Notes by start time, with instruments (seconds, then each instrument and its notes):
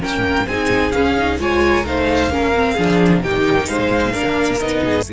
0.00 cello A#3, viola C#4, violin A#4 G5
0.46 cello C4, viola D#4, violin G#4 G#5
0.91 cello C#4, viola C#4, violin F5
1.17 viola D#4
1.39 cello G#3, viola F4, violin C#5 G#5
1.84 cello A3, viola D#4, violin C5 F5
2.28 cello A#3, viola C#4, violin A#4
2.55 viola C4
2.74 cello F3, viola D4, violin G#4
3.22 cello D#3, viola D#4, violin G4 G5
3.68 cello G#3, violin C5 F5
4.12 cello A#3, viola D4, violin A#4
4.59 cello B3, viola D#4, violin D#5
4.85 violin G#4